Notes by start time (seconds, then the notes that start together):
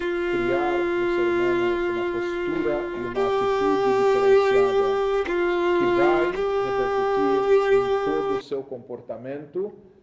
0.00 F4
3.14 G4
5.27 F4
6.35 G4